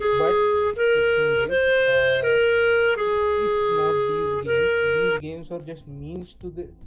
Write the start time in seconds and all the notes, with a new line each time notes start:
0.00 G#4
0.76 A#4
1.48 C5
2.22 A#4
2.96 G#4
4.45 A#4